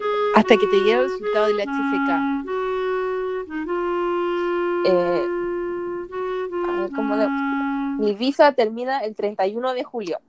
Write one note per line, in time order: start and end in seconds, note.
0.00 0.39 G#4
0.41 1.19 F#4
1.19 1.60 G#4
1.63 2.44 C#4
2.44 3.45 F#4
3.46 3.65 D#4
3.65 6.08 F4
6.08 6.48 F#4
6.48 6.88 F4
6.88 8.10 C#4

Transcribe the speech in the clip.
hasta que te diera el resultado del HCK? Eh, a ver cómo le... Mi visa termina el 31 de julio.